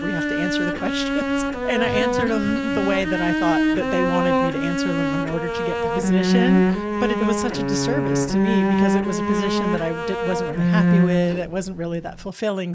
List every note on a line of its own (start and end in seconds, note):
0.00 0.75 D4
0.78 1.53 C#4
1.53 2.27 B3
2.27 3.02 C#4
3.03 3.78 D#4
3.78 4.52 C4
4.52 5.27 C#4
5.28 6.02 A#3
6.02 6.74 F#3
6.74 7.49 G#3
7.54 8.28 C#3
8.28 9.03 G3
9.03 9.78 G#3
9.78 10.53 A#3
10.55 11.30 F3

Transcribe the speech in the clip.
where you have to answer the questions. And I answered them the way that I thought that they wanted me to answer them in order to get the position. But it, it was such a disservice to me because it was a position that I did, wasn't really happy with. It wasn't really that fulfilling.